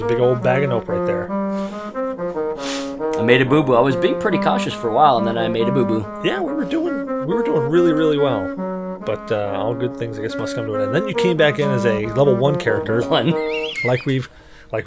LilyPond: \new Staff \with { instrumentName = "bassoon" } { \time 4/4 \tempo 4 = 140 ais8 gis8 fis4 f4 g4 | gis8 c'8 f8 dis8 cis4 dis4 | gis,4 f4 g4 gis4 | g8 f8 g4 gis4 cis4 |
cis'8 c'8 ais4 c'4 cis'4 | fis4 gis4 cis2 | cis'4 c'4 ais8 gis8 g4 | gis8 g8 f8 dis8 cis4 dis4 | }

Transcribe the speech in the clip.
a big old bag of nope right there. I made a boo boo. I was being pretty cautious for a while, and then I made a boo boo. Yeah, we were doing, we were doing really, really well. But uh, all good things, I guess, must come to an end. Then you came back in as a level one character, One, like we've, like